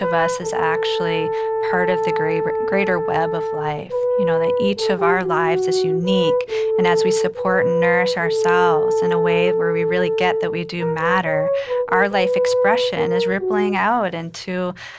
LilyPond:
\new Staff \with { instrumentName = "horn" } { \time 4/4 \tempo 4 = 139 b'4 a'2.~ | a'1~ | a'4 b'2 a'8 g'8 | fis'2 b'4 a'4~ |
a'4 b'2 a'4~ | a'1~ | a'4 ais'8 b'8 cis''4 b'8 ais'8 | b'2 ais'4 fis'4 | }